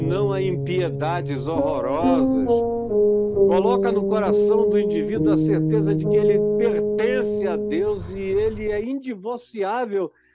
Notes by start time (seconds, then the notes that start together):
0.00 C#3
1.54 C#4
2.01 C4
2.45 A#3
2.88 G#3
3.34 G3
4.24 G#3
5.15 D#3
6.03 G#3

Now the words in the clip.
não a impiedades horrorosas. Coloca no coração do indivíduo a certeza de que ele pertence a Deus e ele é indivociável